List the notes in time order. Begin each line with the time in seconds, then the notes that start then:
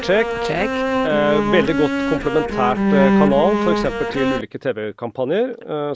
0.00 A#3
0.58 C4
1.10 G#3
1.65 C#4
2.21 A#3
2.49 G#3
2.75 G3
3.31 G#3
3.86 A#3
4.14 C4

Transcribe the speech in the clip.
Check. Check. Eh, veldig godt komplementært kanal, f.eks. til ulike TV-kampanjer.